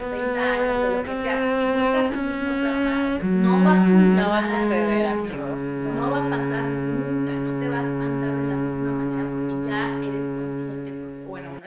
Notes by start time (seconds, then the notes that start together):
0.00 B3
1.06 C4
2.14 C#4
3.22 F#3
4.23 G#3
5.33 C#3